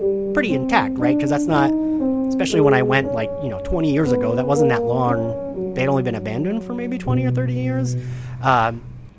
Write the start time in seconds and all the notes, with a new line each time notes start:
0.00 G3
0.49 C4
0.99 D4
1.51 D#4
1.99 C4
2.50 G#3
3.02 C#4
4.05 B3
4.53 A#3
5.06 C#4
5.54 F#3
7.06 B2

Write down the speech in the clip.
pretty intact, right? Because that's not, especially when I went like you know 20 years ago. That wasn't that long. They'd only been abandoned for maybe 20 or 30 years. Um,